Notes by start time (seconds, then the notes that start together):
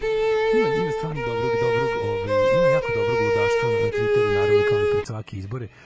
0.01 A4
1.15 A#4
2.26 C5
2.81 A#4
3.91 G#4